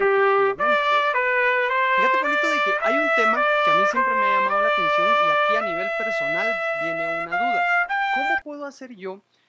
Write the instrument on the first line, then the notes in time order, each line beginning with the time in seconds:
trumpet
0.00 G4
0.58 D5
1.14 B4
1.69 C5
2.23 D5
2.80 E5
3.36 D5
3.94 C5
4.49 D5
5.60 E5
7.30 F5
7.88 G5